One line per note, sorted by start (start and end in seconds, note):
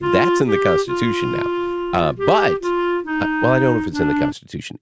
0.00 0.43 F4
0.45 0.85 G4
0.85 2.15 F4
2.17 2.60 G4
2.60 3.03 F4
3.03 3.90 D#4
3.90 4.32 D4